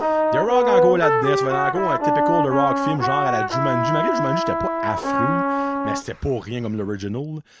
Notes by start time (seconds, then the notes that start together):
0.00 D#4
0.47 B3
1.01 A4
1.24 G4
1.49 F#4
1.75 E4
2.00 D4
2.48 C#4
3.00 F#4
3.50 E4
5.03 C#4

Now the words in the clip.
The Rock encore là-dedans, ça va être encore un typical The Rock film, genre à la Jumanji. Malgré Jumanji, j'étais pas affreux, mais c'était pas rien comme l'original.